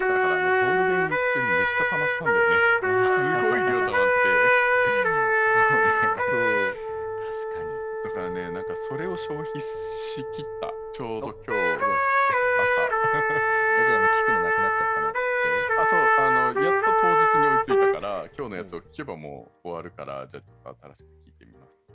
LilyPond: \new Staff \with { instrumentName = "trumpet" } { \time 4/4 \tempo 4 = 107 fis'2 b'2 | ais'4 fis'2 b'4~ | b'4 a'2 b'4 | a'1~ |
a'1~ | a'8 b'8 cis''4 b'4 a'4~ | a'2. b'4 | a'4. g'8 a'4. g'8 | }